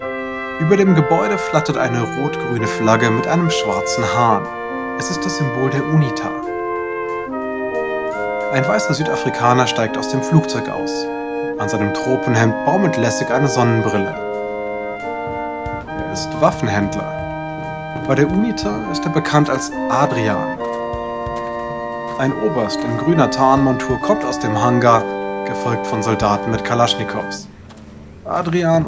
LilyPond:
<<
  \new Staff \with { instrumentName = "trumpet" } { \time 4/4 \tempo 4 = 70 e''4 f''4 g''4 c''4 | f''4 d''2~ d''8 c''8~ | c''8 dis''4 f''4 g''4 gis''8~ | gis''4. g''4 gis''4 g''8~ |
g''8 f''2 g''4.~ | g''2. a''4 | ais''2. a''4~ | a''4 g''2. | }
  \new Staff \with { instrumentName = "horn" } { \time 4/4 c''2~ c''8 ais'8 a'4 | c''4 ais'2~ ais'8 a'8~ | a'8 g'4 c''4 ais'4 gis'8~ | gis'8 ais'2 c''4 g'8~ |
g'8 c''4 ais'2~ ais'8~ | ais'2. c''4 | d''2 dis''2 | d''8 c''8 b'2. | }
  \new Staff \with { instrumentName = "trombone" } { \time 4/4 g'4 a'4 g'4 f'4~ | f'1~ | f'8 dis'2 d'4 dis'8~ | dis'8 ais4 dis'2~ dis'8~ |
dis'4. d'4 dis'4.~ | dis'2 f'4 dis'4 | f'2 g'2 | fis'4 d'2. | }
  \new Staff \with { instrumentName = "tuba" } { \time 4/4 c'4 a4 e4 f4 | a4 ais8 c'8 d'4 dis'8 f'8~ | f'8 c'8 ais8 gis4 ais4 c'8~ | c'8 d'4 dis'8 d'8 c'4 ais8~ |
ais8 gis4 ais4 dis4.~ | dis4 dis'4 d'4 c'4 | ais2 dis'8 d'8 c'4 | d'4 g2. | }
>>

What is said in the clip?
Über dem Gebäude flattert eine rot-grüne Flagge mit einem schwarzen Hahn. Es ist das Symbol der UNITA. Ein weißer Südafrikaner steigt aus dem Flugzeug aus. An seinem Tropenhemd baumelt lässig eine Sonnenbrille. Er ist Waffenhändler Bei der UNITA ist er bekannt als Adrian. Ein Oberst in grüner Tarnmontur kommt aus dem Hangar, gefolgt von Soldaten mit Kalaschnikows. Adrian